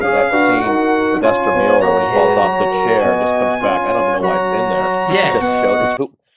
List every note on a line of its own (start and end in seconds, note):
0.00 0.30 C#4
0.00 0.32 G#4
0.00 0.29 C#5
0.00 0.60 F5
0.29 0.60 D4
0.29 1.22 F#4
0.29 0.59 B4
0.60 1.21 D#4
0.60 1.21 A#4
0.60 1.21 F#5
1.21 1.51 C#4
1.21 1.81 F4
1.21 2.10 C#5
1.21 1.81 G#5
1.54 1.81 B3
1.81 2.11 A#3
1.81 3.60 F#4
1.81 2.99 A#5
2.10 2.40 G#3
2.10 2.40 B4
2.40 3.00 F#3
2.40 2.71 C#5
2.71 2.99 A#4
2.99 3.61 B3
2.99 3.59 D#5
2.99 4.19 G#5
3.60 4.20 C#4
3.60 4.20 F4
3.60 5.43 C#5
4.20 5.40 F#3
4.20 5.97 F#4
4.20 5.41 A#5
5.40 5.97 B3
5.40 5.97 D#5
5.40 5.97 F#5